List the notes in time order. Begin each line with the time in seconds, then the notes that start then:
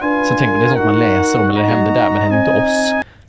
0.00 D4 F4 B4 G#5
0.39 A#4
0.75 D#4 F#4 F#5
1.51 D#5 A#5
2.28 C4 D#4 G#5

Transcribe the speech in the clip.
Så tänker man det är sånt man läser om eller det händer där men det händer ju inte oss.